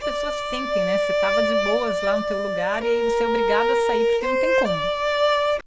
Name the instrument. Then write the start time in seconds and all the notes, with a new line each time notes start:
violin
0.00 D5
2.80 A#4
4.21 C5
4.65 D5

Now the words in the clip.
pessoas sentem, né? Você estava de boas lá no teu lugar e aí você é obrigado a sair porque não tem como.